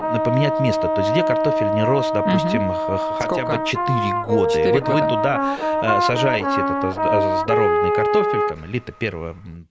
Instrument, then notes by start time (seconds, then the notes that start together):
trombone
0.00 D#4
3.74 F4
4.26 A#3
4.80 D#4
5.32 C#4
5.59 D#4
5.86 F4
6.13 D#4
6.41 C#4
6.96 D#4
7.47 G#4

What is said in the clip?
поменять место. То есть где картофель не рос, допустим, угу. хотя Сколько? бы 4 года. 4 и вот года. вы туда э, сажаете этот оздоровленный картофель, там, элита первого